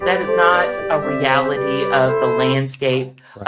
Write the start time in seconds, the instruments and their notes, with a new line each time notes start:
0.00 tuba G3, trombone G4, horn B4, trumpet D5
0.26 tuba A3, horn C5
0.51 tuba B3, horn D5
0.80 tuba G3
1.01 tuba C4, trumpet E5
1.28 horn C5
1.53 tuba G3, horn B4, trumpet D5
2.04 tuba A3, trombone E4, horn A4, trumpet C5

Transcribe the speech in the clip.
That is not a reality of the landscape right.